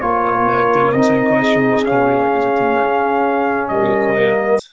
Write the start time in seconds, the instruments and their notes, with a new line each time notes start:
0.00 tuba A#3, trombone F4, horn A#4, trumpet C#5
0.92 tuba C4, trombone D#4, trumpet D#5
1.38 horn G#4
1.84 tuba C#4, trombone C#4, trumpet F5
3.68 tuba G3, horn A#4, trumpet D#5
4.15 trombone A#3